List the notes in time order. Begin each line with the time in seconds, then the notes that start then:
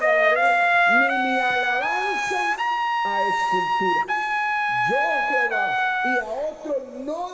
0.00 D#5
0.35 F5
1.09 F#5
1.81 G#5
2.57 A#5
4.07 G#5
5.50 F#5